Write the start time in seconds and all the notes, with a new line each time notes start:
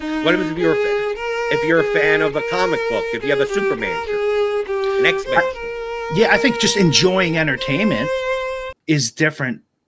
0.00 D#4
0.59 G#4
1.15 A#4
1.75 G#4
2.32 A#4
3.21 G#4
3.49 G4
3.79 A#4
4.06 G#4
4.66 G4
5.25 C5
5.53 A#4
7.56 C5